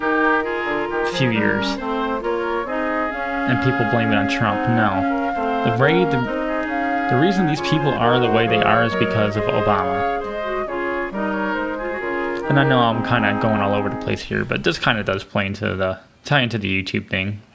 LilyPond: <<
  \new Staff \with { instrumentName = "flute" } { \time 4/4 \tempo 4 = 135 ais'1 | c''4 cis''4 dis''4 f''4~ | f''2 fis''4 f''4~ | f''4 fis''8 f''8 dis''4 f''4~ |
f''8 fis''8 gis''4 fis''4 f''4 | dis''2 f''4 dis''4 | cis''4 dis''8 cis''8 c''4 ais'4~ | ais'4 gis'2. | }
  \new Staff \with { instrumentName = "oboe" } { \time 4/4 g'4 gis'4 g'8 gis'8 ais'4 | c''4 ais'4 gis'2~ | gis'2.~ gis'8 ais'8 | c''4 ais'4. gis'4.~ |
gis'4 cis''8 c''8 ais'8 c''8 cis''4~ | cis''4 c''4 cis''4 c''4 | gis'4 ais'4. gis'4. | g'4 dis'2. | }
  \new Staff \with { instrumentName = "clarinet" } { \time 4/4 dis'4 f'2 dis'8 cis'8 | c'4 f'4 dis'4 cis'4~ | cis'2 dis'4 cis'4 | c'4 cis'4 dis'2 |
cis'8 dis'8 f'4 fis'4 gis'4 | ais'4 gis'2~ gis'8 fis'8 | f'4 dis'4. f'16 fis'16 f'4 | dis'8 cis'8 c'2. | }
  \new Staff \with { instrumentName = "bassoon" } { \time 4/4 dis4. d8 dis8 f8 g4 | a4 ais4 c'4 cis'4 | cis4 cis'4 c'4 cis'4 | a4 ais4 c'4 cis'4~ |
cis'4 cis4 dis4 f4 | fis4 gis4 cis4 gis4 | cis4 g4 gis4 cis4 | dis4 gis,2. | }
>>